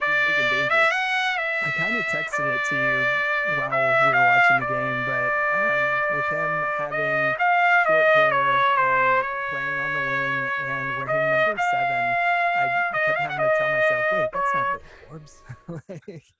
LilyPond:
\new Staff \with { instrumentName = "trumpet" } { \time 4/4 \tempo 4 = 130 d''4. e''8 fis''4 e''4~ | e''4 d''2. | e''4 f''4 d''2~ | d''2. dis''4 |
f''4 dis''4 cis''4 c''4 | cis''1 | dis''4 f''2. | dis''8 f''16 fis''16 dis''2 cis''4 | }